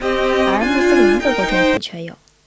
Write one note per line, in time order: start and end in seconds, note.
0.00 0.59 C4
0.00 0.59 G4
0.00 0.60 D#5
0.59 1.19 D4
0.59 1.19 F4
0.59 1.20 F4
0.59 1.19 G#5
1.19 1.77 D#4
1.19 1.49 A#4
1.19 1.77 G5
1.49 1.77 C5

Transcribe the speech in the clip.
而穆斯林各国政府却有。